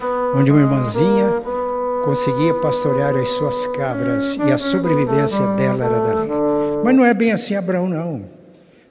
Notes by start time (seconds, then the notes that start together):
0.00 B3
0.48 G#3
0.93 A#3
1.43 B3
3.88 C#4
4.37 D4
4.59 C#4
4.82 B3
5.06 A3
5.29 G3
5.79 A3
6.27 D3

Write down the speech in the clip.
onde uma irmãzinha conseguia pastorear as suas cabras e a sobrevivência dela era dali. Mas não é bem assim Abraão, não.